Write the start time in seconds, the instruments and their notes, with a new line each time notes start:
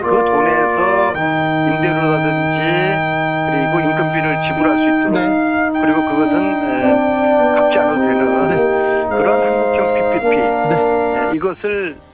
0.00 tuba A#3, trombone F4, horn A#4, trumpet D5
1.14 tuba D#3, trombone D#4, trumpet G5
4.56 tuba D#4
5.14 trumpet F5
5.73 trumpet G5
6.23 tuba D4
6.80 tuba C4, trombone D4, horn D5
7.37 tuba B3
7.94 tuba C4, trombone D#4, horn G4
8.54 tuba A#3
9.08 tuba G#3, horn C5, trumpet F5
10.21 tuba A#3, trombone D4, horn A#4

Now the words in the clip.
그 돈에서 임대료라든지 그리고 인건비를 지불할 수 있도록 네. 그리고 그것은 에, 갚지 않아도 되는 네. 그러한 한국형 PPP 네. 에, 이것을